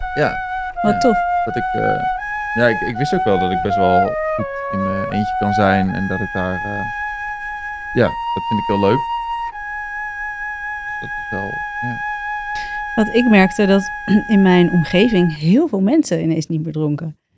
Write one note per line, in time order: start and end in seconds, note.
0.00 0.73 F#5
0.75 1.47 F5
1.47 2.17 F#5
2.17 2.90 G#5
2.93 3.66 F#5
3.68 4.04 F5
4.04 4.38 D#5
4.38 5.11 C#5
5.11 5.84 F#5
5.87 8.04 G#5
8.04 9.51 A#5
9.51 15.36 G#5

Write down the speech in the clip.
Ja, Wat Ja. tof. dat ik, eh, ja, ik, ik wist ook wel dat ik best wel goed in mijn eentje kan zijn en dat ik daar, eh, ja, dat vind ik heel leuk. Dus dat is wel, ja. Want ik merkte dat in mijn omgeving heel veel mensen ineens niet meer dronken.